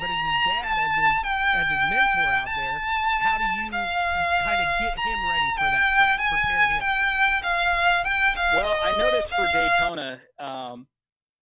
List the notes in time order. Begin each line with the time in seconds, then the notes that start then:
0.00 A#5
0.63 A5
1.23 G5
2.45 A5
3.72 F5
4.97 A#5
5.57 G5
6.18 G#5
6.80 G5
7.42 F5
8.04 G5
8.35 F5
8.63 D#5
9.31 F5